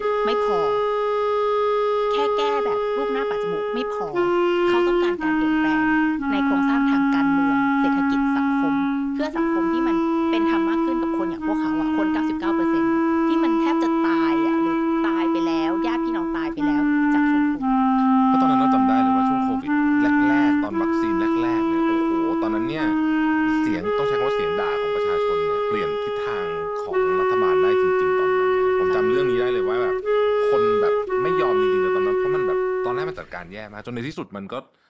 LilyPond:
\new Staff \with { instrumentName = "clarinet" } { \time 4/4 \tempo 4 = 58 gis'1 | f'4 dis'4 cis'2~ | cis'4 e'2 dis'4 | e'1 |
d'4 c'2 d'4 | e'2 dis'4 gis'4~ | gis'2 fis'2~ | fis'4 gis'4 fis'2 | }